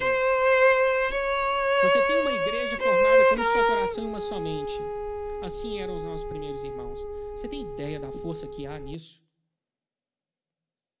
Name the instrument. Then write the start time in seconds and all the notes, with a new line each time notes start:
violin
0.00 C5
1.11 C#5
2.80 C5
3.36 A#4
3.93 G#4